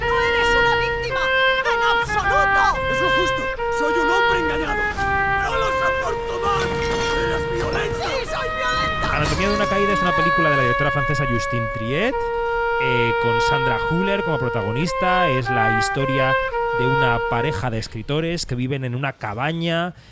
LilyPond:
\new Staff \with { instrumentName = "oboe" } { \time 4/4 \tempo 4 = 109 ais'2 c''4 ais'8. gis'16 | g'4 c''4. ais'4.~ | ais'8 gis'8 g'4 c''4 ais'4~ | ais'2. dis''4~ |
dis''4 cis''2.~ | cis''2 ais'2~ | ais'2. c''4 | g'4 c''4 ais'2 | }